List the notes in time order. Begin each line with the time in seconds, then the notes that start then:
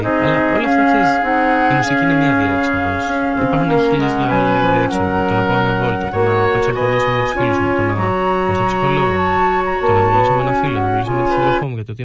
0.00 C4 D#4 G#4 D#5
0.60 C#4 F5
1.21 C4 D#4 F#5
1.83 C#4 F5
2.46 C#3
3.06 C#4
3.35 C4
3.68 A#3 A#4
3.97 G#3 F#5
4.27 F#3 B4 G#5
4.61 F3
4.88 F#3 A#4 F#5
6.11 A#3 F#4 C#5
6.74 B3 D#5 G#5
7.33 C#4 F4 C#5
7.96 F#3 F#4 A#5
9.16 A5
9.65 A#5
9.80 A#3 A5
10.11 B3
10.38 C#4 G#5
10.73 F#5
11.04 C#3 F4 G#5
11.30 B4